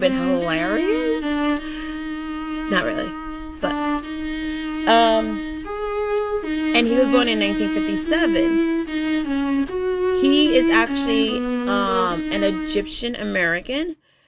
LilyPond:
\new Staff \with { instrumentName = "viola" } { \time 4/4 \tempo 4 = 149 c'4 dis'2 d'4 | dis'1~ | dis'4 d'4 dis'2~ | dis'2 gis'2 |
dis'4 cis'4 dis'2 | e'2 dis'4 cis'4 | fis'2 e'4 cis'4 | b4. ais8 dis'2 | }